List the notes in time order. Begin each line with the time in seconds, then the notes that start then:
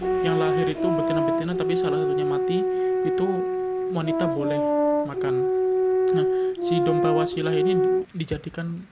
0.01 F#4
0.75 E4
1.50 F#4
4.02 E4
4.37 D4
5.13 F#4
6.57 F4
7.31 F#4